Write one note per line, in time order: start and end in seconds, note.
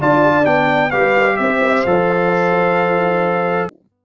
0.00 0.46 D4
0.00 0.44 F4
0.00 0.90 D5
0.00 0.45 A5
0.44 0.92 B3
0.44 0.90 D4
0.44 0.90 G5
0.90 1.38 G3
0.90 1.85 G4
0.90 1.36 B4
0.90 1.36 F5
1.36 1.85 C4
1.36 3.69 C5
1.36 1.82 E5
1.82 3.69 F3
1.82 3.69 A4
1.82 3.69 F5